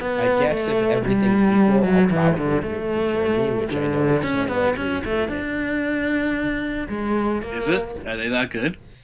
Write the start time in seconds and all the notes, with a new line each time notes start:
0.00 B3
0.49 A3
1.06 G3
1.82 F#3
2.10 E3
2.37 D3
2.62 A3
3.71 D3
4.22 C#4
4.48 B3
4.76 C#4
5.04 A3
5.28 D4
6.88 G#3
7.41 A#3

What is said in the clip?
I guess if everything's equal, I'll probably root for Germany, which I know is sort of like rooting for the Yankees. Is it? Are they that good?